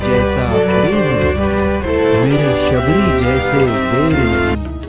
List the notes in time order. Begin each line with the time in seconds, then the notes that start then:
0.00 G3 G4 B4 D5
0.46 F#3 A4
0.66 B4
0.90 D3 G4 C5
1.14 F#4
1.34 G3 G4 B4
1.81 A3 E4 A4 C5
2.28 B3 D4 G4 D5
2.75 C4 E5
3.21 G3 B3 F5
3.66 C4 E5
4.10 A3 F4 F5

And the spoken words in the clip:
जैसा प्रेम नहीं, मेरे शबरी जैसे बेर नहीं,